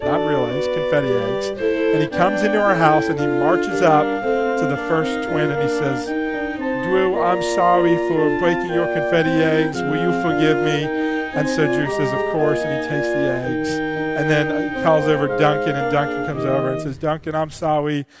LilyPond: <<
  \new Staff \with { instrumentName = "clarinet" } { \time 4/4 \tempo 4 = 114 d''2. c''4 | g''2 f''2~ | f''2.~ f''8 g''8~ | g''8 a''4 ais''2 a''8~ |
a''8 g''2 f''4.~ | f''8 g''4 gis''4 ais''4 gis''8~ | gis''4. g''2~ g''8~ | g''4 f''2 dis''4 | }
  \new Staff \with { instrumentName = "horn" } { \time 4/4 a'4 b'2 a'4 | d''4 a'2 ais'4 | c''4 ais'2.~ | ais'8 c''4 d''2 a'8 |
f''8 d''4 c''8 ais'8 gis'4 ais'8~ | ais'4. c''8 d''8 dis''4.~ | dis''8 d''4 ais'2~ ais'8 | c''2 ais'8 gis'8 g'4 | }
  \new Staff \with { instrumentName = "viola" } { \time 4/4 fis'2 g'4 e'4 | d'4 e'4 f'4 d'4 | c'4 d'8 dis'8 f'8 d'4 dis'8~ | dis'4. f'2~ f'8~ |
f'4. e'4 c'4 f'8~ | f'8 dis'4. f'8 g'4 f'8 | dis'8 f'4 dis'2~ dis'8~ | dis'2 d'4 ais4 | }
  \new Staff \with { instrumentName = "tuba" } { \time 4/4 d'4 b4 g4 a4 | b4 cis'4 d'4 g4 | a4 ais8 c'8 d'8 ais4 dis'8 | d'8 c'4 ais2 d'8 |
c'8 ais4 c'4 f4 d'8~ | d'8 dis'4 c'4 g8 gis8 ais8~ | ais4. dis4 dis'4 d'8 | c'8 ais8 gis4 ais4 dis4 | }
>>